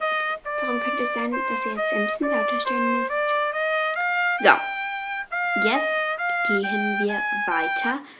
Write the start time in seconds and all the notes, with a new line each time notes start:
0.00 D#5
0.45 D5
1.31 C5
1.75 D#5
2.22 D5
2.65 C5
3.09 D5
3.52 D#5
3.95 F5
4.38 G5
5.30 F5
5.73 D#5
6.18 F5
6.63 G5
7.07 G#5
7.50 G5